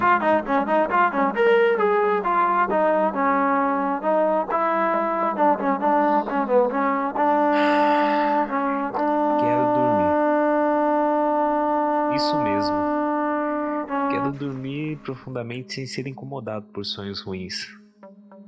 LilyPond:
\new Staff \with { instrumentName = "trombone" } { \time 4/4 \tempo 4 = 134 f'8 dis'8 cis'8 dis'8 f'8 cis'8 ais'4 | gis'4 f'4 dis'4 cis'4~ | cis'4 dis'4 e'2 | d'8 cis'8 d'4 cis'8 b8 cis'4 |
d'2. cis'4 | d'1~ | d'1~ | d'2. cis'4 | }